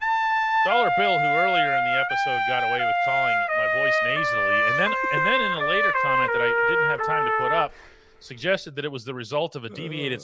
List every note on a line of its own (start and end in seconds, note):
0.00 0.69 A5
0.69 2.09 F5
2.09 2.78 G5
2.78 3.48 F5
3.48 4.15 D#5
4.15 4.85 D5
4.85 5.55 C5
5.59 5.94 D5
5.94 6.27 C5
6.27 6.97 A#4
6.99 7.68 A4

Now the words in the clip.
Dollar Bill, who earlier in the episode got away with calling my voice nasally, and then and then in a later comment that I didn't have time to put up, suggested that it was the result of a deviated Uh.